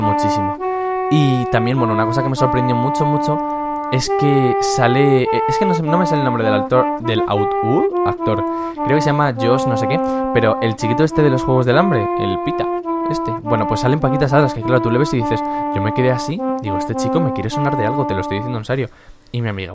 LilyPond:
\new Staff \with { instrumentName = "saxophone" } { \time 4/4 \tempo 4 = 103 d'4 fis'2 e'4 | d'2. g'4~ | g'4 a'4 d'4 c'8 d'8 | e'16 f'16 g'4 f'8 e'4 d'4 |
c'2~ c'8 d'8 e'4 | f'2 e'4 d'4 | c'8 d'8 e'4 d'2 | c'8 d'8 c'4 d'2 | }